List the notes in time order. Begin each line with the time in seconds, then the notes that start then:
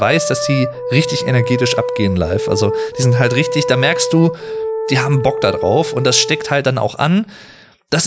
0.00 D5
0.74 B4
2.21 A4
2.91 B4
4.39 A4